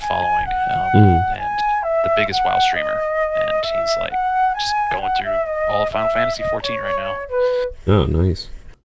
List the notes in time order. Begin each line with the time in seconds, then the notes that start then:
0.00 G#5
0.44 F#5
1.37 G#5
1.82 E5
2.29 F#5
2.74 D#5
3.62 E5
4.09 F#5
4.54 G#5
5.00 F#5
5.24 E5
5.45 D#5
5.91 E5
6.37 D#5
6.61 C#5
7.29 B4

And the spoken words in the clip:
following, um, Mm. and the biggest WoW streamer, and he's like just going through all of Final Fantasy 14 right now. Oh, nice.